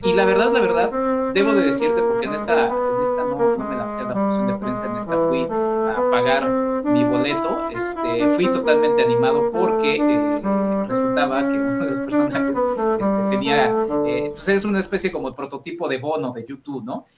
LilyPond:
\new Staff \with { instrumentName = "bassoon" } { \time 4/4 \tempo 4 = 134 ais2 c'4 cis'4 | ais4 gis8 ais8 b4. ais8 | gis4~ gis16 g4 gis4 e8.~ | e16 a4 b4 c'4 d'8.~ |
d'16 e'4 f'8 e'8 d'8 c'8 ais8.~ | ais4~ ais16 a4 d'4 g8.~ | g16 c'4 cis'4.~ cis'16 d'8 cis'8 | b8 a8 g4 a4 d4 | }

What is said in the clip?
Y la verdad, la verdad, debo de decirte, porque en esta, en esta no, no me lancé a la función de prensa, en esta fui a pagar mi boleto, este, fui totalmente animado porque eh, resultaba que uno de los personajes este, tenía, eh, pues es una especie como el prototipo de Bono de YouTube, ¿no?